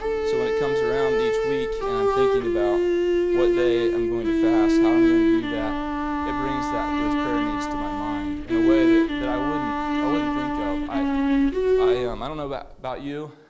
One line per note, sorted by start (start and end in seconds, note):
0.00 1.80 A4
1.80 2.41 G4
2.42 4.24 F4
4.24 5.42 E4
5.42 8.45 D4
8.50 9.08 E4
9.08 10.90 D4
10.91 11.52 C#4
11.52 12.12 F#4